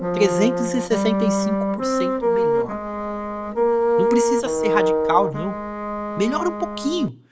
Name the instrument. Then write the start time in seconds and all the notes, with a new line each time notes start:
bassoon
0.00 F3
0.89 G3
1.78 C4
2.20 A#3
2.68 G#3
3.54 A#3
4.44 D#3
5.33 G#3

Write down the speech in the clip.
365% melhor. Não precisa ser radical, não. Melhora um pouquinho.